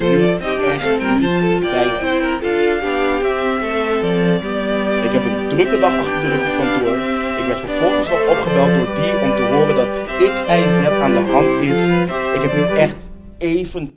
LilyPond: <<
  \new Staff \with { instrumentName = "violin" } { \time 4/4 \tempo 4 = 149 c''8 d''8 dis''8 g''8 f''8 g''8 a''4 | g''2 f''2 | e''2 d''2~ | d''2 e''4 g''4~ |
g''8 f''8 e''2 d''4 | e''8 f''8 d''2.~ | d''4 e''8 f''8 d''2 | c''4 f''4 e''4 d''4 | }
  \new Staff \with { instrumentName = "violin" } { \time 4/4 a'4 g'4 a'8 ais'8 c''8 a'8 | d''4 c''8 ais'8 a'4 g'4~ | g'4 a'2 g'4~ | g'1~ |
g'1 | c''2 b'2~ | b'4 c''2 b'4 | g'4 a'8 b'8 c''4. b'8 | }
  \new Staff \with { instrumentName = "viola" } { \time 4/4 f'4 dis'8 d'8 c'4 f'4~ | f'4 e'4 f'4 d'4 | c'2. b4~ | b2 c'4 d'8 c'8 |
d'4 c'2 d'4 | a'8. g'16 a'4 g'2~ | g'2 a'4 g'8 f'8 | e'4 f'4 g'4 a'8 g'16 f'16 | }
  \new Staff \with { instrumentName = "cello" } { \time 4/4 f4 c'8 ais8 a8 g8 f4 | ais4 c'4 d'4 b4 | c'4 a4 f4 g4~ | g2 c'4 b4~ |
b4 c'2 b4 | a4 f4 g2~ | g4 c'4 f4 g4 | c4 f4 c'4 f8 g8 | }
>>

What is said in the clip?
nu echt niet bij hebben. Ik heb een drukke dag achter de rug op kantoor. Ik werd vervolgens nog opgebeld door die om te horen dat X, Y, Z aan de hand is. Ik heb nu echt even